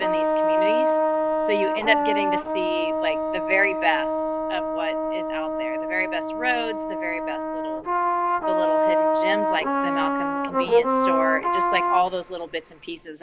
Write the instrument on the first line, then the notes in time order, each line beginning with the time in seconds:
trombone
0.00 D#4
1.84 D4
2.44 D#4
7.85 F4
8.41 D#4
9.63 C#4
10.51 C4
10.67 A#3
10.82 C4
11.43 F4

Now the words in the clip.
in these communities so you end up getting to see like the very best of what is out there, the very best roads, the very best little the little hidden gems like the Malcolm convenience store, just like all those little bits and pieces